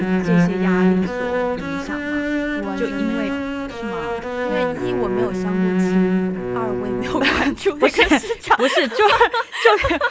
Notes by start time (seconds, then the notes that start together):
0.00 F#3
0.24 F3
0.49 F#3
1.06 B3
1.59 C#4
1.87 D4
2.63 C#4
3.70 A#3
4.22 B3
4.78 B2
5.29 F#3
6.36 B2